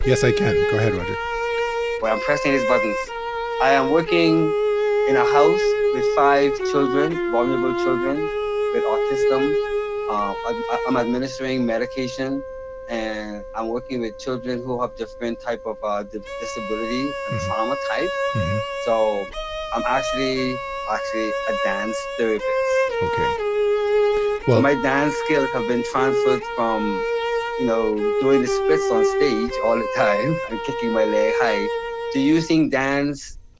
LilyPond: \new Staff \with { instrumentName = "violin" } { \time 4/4 \tempo 4 = 59 gis'4 ais'4 c''4 ais'4 | gis'2~ gis'8 fis'8 f'4 | gis'2 ais'4 c''4~ | c''1 |
cis''2. dis''4 | cis''2 c''8 ais'8 gis'4 | ais'4. gis'8 ais'4. gis'8 | g'4 c''4 ais'2 | }